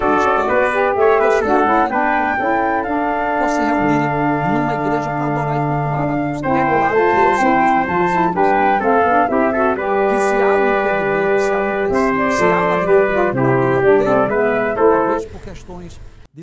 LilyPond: <<
  \new Staff \with { instrumentName = "flute" } { \time 4/4 \tempo 4 = 126 d''2 e''4 fis''4 | g''2 f''2~ | f''1~ | f''4. g''4 a''4 g''8~ |
g''8 a''4 g''4 f''4 e''8~ | e''8 d''2.~ d''8~ | d''4 e''8 d''2~ d''8 | c''4 d''4 e''4 c''4 | }
  \new Staff \with { instrumentName = "trumpet" } { \time 4/4 a'4 b'4 cis''8 b'8 a'4 | b'4 a'2.~ | a'1~ | a'4. c''2~ c''8~ |
c''4. b'4 a'4 g'8 | a'8 b'2.~ b'8~ | b'4 c''2 b'4 | g'4. a'8 b'4 a'4 | }
  \new Staff \with { instrumentName = "saxophone" } { \time 4/4 fis'4. g'4. fis'8 e'8 | d'4 e'4 d'2~ | d'1~ | d'4. e'4 f'4 e'8~ |
e'8 f'8 e'8 d'4 c'8 d'8 e'8 | fis'8 g'2.~ g'8~ | g'2 a'4 g'8 f'8 | e'4 d'8 c'8 b4 e'4 | }
  \new Staff \with { instrumentName = "tuba" } { \time 4/4 d'8 cis'8 b4 a4 d'8 cis'8 | b4 cis'4 d'2 | d1~ | d8 d'4 c'8 ais8 a8 g8 c'8~ |
c'8 f4 g4 a8 b8 c'8~ | c'8 g2.~ g8~ | g4 c'4 f4 g4 | c4 g4 gis4 a4 | }
>>